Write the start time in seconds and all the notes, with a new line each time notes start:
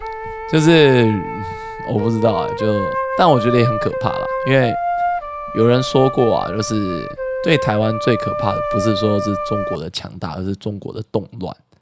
0.00 A4
1.96 A#4
2.58 C5
3.24 D5
3.91 C5
4.59 F5
5.20 D5
7.16 C5
7.81 D5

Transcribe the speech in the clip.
就是嗯我不知道啊，就但我觉得也很可怕啦，因为有人说过啊，就是对台湾最可怕的不是说是中国的强大，而是中国的动乱。